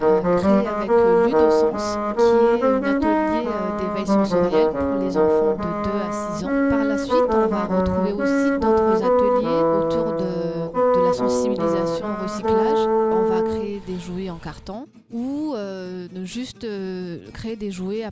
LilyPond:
\new Staff \with { instrumentName = "bassoon" } { \time 4/4 \tempo 4 = 140 dis8 f8 g8 gis8 ais4 dis4 | gis4 ais4 c'8 cis'8 dis'4 | gis4. g8 f8 dis8 cis4 | dis4 gis2 cis'4~ |
cis'8 b8 a8 gis8 fis4 cis'4 | a4 b4 e2~ | e4 b4 b,4 e4 | gis4 a2. | }